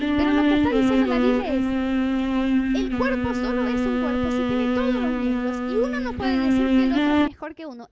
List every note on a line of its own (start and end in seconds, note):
0.00 0.71 D4
0.71 1.05 C4
1.05 1.42 B3
1.46 2.90 C4
2.90 6.19 B3
6.21 6.94 C4
6.94 7.28 D4